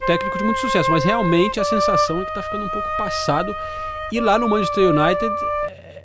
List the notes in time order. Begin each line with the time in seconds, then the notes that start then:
0.00 C5
1.56 D5
2.06 D#5
4.14 D5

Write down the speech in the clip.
técnico de muito sucesso, mas realmente a sensação é que está ficando um pouco passado e lá no Manchester United é,